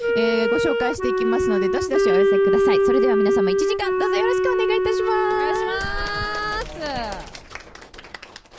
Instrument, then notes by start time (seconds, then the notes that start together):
clarinet
0.00 A#4
0.97 F#4
1.90 G4
3.81 F#4